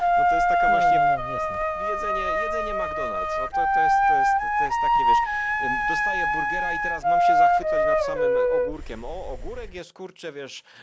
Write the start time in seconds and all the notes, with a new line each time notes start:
0.00 F5
1.16 D#5
3.52 G5
4.38 G#5
4.69 A#5
5.25 G#5
7.02 F5
7.61 D#5
8.01 C#5
8.15 B4